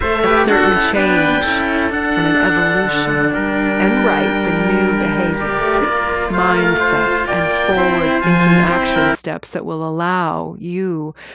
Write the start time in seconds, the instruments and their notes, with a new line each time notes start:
0.00 cello A3 A4, trumpet C5, oboe E5
0.25 cello G4, trumpet B4
0.47 cello D4 F#4, trumpet A4, oboe F#5
0.72 cello C#4 E4
0.92 cello B3 D4, trumpet B4, oboe G5
1.42 cello C#4 E4, trumpet A4
1.89 cello D4, oboe F#5
2.84 cello D3
3.33 cello G3, trumpet A#4, oboe G5
5.34 cello G4, oboe D5
5.58 cello A3
5.84 cello A#3 F4
6.29 cello A3, trumpet C5, oboe F5
6.53 trumpet A#4
6.79 trumpet C5
7.26 cello A#3, trumpet D5, oboe G5
7.74 cello C4 E4, trumpet C5
8.21 cello F3 F4, oboe G#5
8.67 cello C4 E4, oboe G5
8.94 trumpet A#4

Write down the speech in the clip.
a certain change, and an evolution? And write the new behavior, mindset, and forward thinking action steps that will allow you